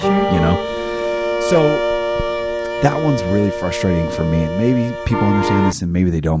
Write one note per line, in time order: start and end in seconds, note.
0.00 0.32 G3
0.00 0.64 G4
0.00 5.09 A#4
0.00 5.09 D5
0.32 0.63 A3
0.64 5.41 A#3
0.64 5.09 F4
5.09 5.72 D4
5.09 5.73 F4
5.09 5.72 A#4
5.41 5.73 G#3